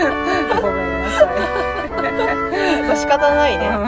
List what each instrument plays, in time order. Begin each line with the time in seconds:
0.00 bassoon D4, trombone F#4, viola A4, trumpet D5
0.62 bassoon C#4, trombone E4, trumpet E5
1.24 bassoon B3, trombone F#4, viola B4, trumpet D5
1.89 bassoon C#4, trombone E4, viola A4, trumpet E5
2.52 bassoon D4, trombone D4, trumpet F#5
3.16 bassoon B3, viola B4, trumpet G5